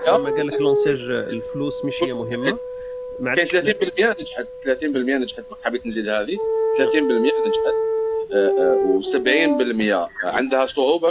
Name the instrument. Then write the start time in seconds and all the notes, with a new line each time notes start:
horn
0.00 B4
0.24 A4
0.50 G#4
0.98 B4
6.34 A4
8.29 G4
9.02 F#4
9.24 D4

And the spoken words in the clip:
لما قال لك لونساج الفلوس مش هي مهمة. كاين 30% نجحت. 30% نجحت. حبيت نزيد هذه. 30% نجحت. و70% عندها صعوبة